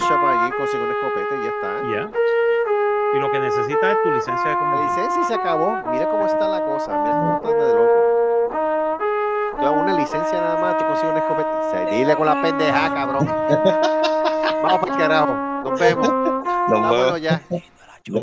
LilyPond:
\new Staff \with { instrumentName = "trombone" } { \time 4/4 \tempo 4 = 113 f'4 gis'2. | ais'4 gis'2 a'4 | f'2 fis'4 dis'4~ | dis'4 d'4 ais2 |
dis'4 gis'4 d'4 dis'4~ | dis'2. cis'4~ | cis'4 dis'2. | cis'4. c'16 ais16 c'4 f'4 | }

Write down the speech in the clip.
shop allí, consigo una escopeta y ya está. Ya. Y lo que necesitas es tu licencia de La conducir. licencia y se acabó. Mira cómo está la cosa. Mira cómo están de loco. Tú una licencia nada más, tú consigues una escopeta. O sea, dile con la pendeja, cabrón. Vamos para el carajo. Nos vemos. Bueno ya. Nos